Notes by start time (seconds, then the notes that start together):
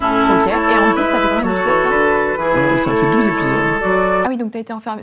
0.00 A2 C#4 E4 A4
0.49 A3 E4 A4 C#5
0.95 G#3 B4 E5
1.42 F#3 F#4 A4 C#5
1.65 E3
1.89 D3 B4
2.36 E3 E4 G#4
2.84 A3 A4 C#5
3.33 G#3
3.79 F#3 F#4 D5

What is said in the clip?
Ok. Et en diff, ça fait combien d'épisodes ça? Euh, ça fait 12 épisodes. Ah oui, donc t'as été enfermé.